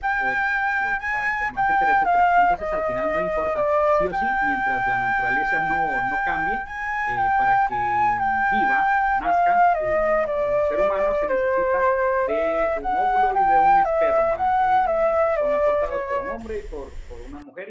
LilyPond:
\new Staff \with { instrumentName = "flute" } { \time 4/4 \tempo 4 = 117 g''2 gis''4 g''4 | f''4 dis''2 d''4 | g''1~ | g''4 gis''4 g''4 gis''4 |
g''2 f''4 dis''4 | d''2 c''2 | e''4 fis''4 g''4 e''4 | fis''4 e''4 d''4 cis''4 | }